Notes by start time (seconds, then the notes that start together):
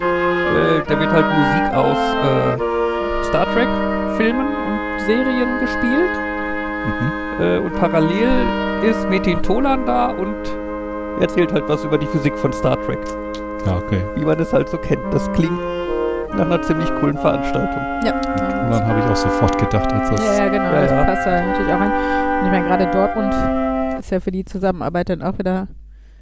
0.00 F3 F4 G#4 C5
0.43 D5
0.85 G3 D#4 A#4 D#5
1.29 D4 G5
1.69 A3 C4 C5 F5
2.14 D#5
2.56 A#3 F4 A#4 D5
2.99 G#3
3.43 G3 D#4 D#5
4.27 G#3 G#4 C5
7.68 G3 A#4
8.56 D#5
9.42 G#3 G#4 C5
15.01 G3
15.40 F3 F4
15.85 D#3
16.26 C#3 D#4 D#5
16.74 C3
17.12 C#3 C#4 F5
18.02 C4
18.84 B3 D4 G4
19.71 C4 E5
21.00 F5
21.39 B3 D4 G5
22.72 F5
23.14 C4 E5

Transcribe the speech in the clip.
Äh, da wird halt Musik aus äh, Star Trek Filmen und Serien gespielt. Mhm. Äh, und parallel ist Metin Tolan da und erzählt halt was über die Physik von Star Trek. Ja, okay. wie man es halt so kennt. Das klingt nach einer ziemlich coolen Veranstaltung. Ja, wir Roland habe ich auch sofort gedacht, als das. Ja, ja, genau, Ja, das ja. passt da natürlich auch rein. Und ich meine, gerade Dortmund ist ja für die Zusammenarbeit dann auch wieder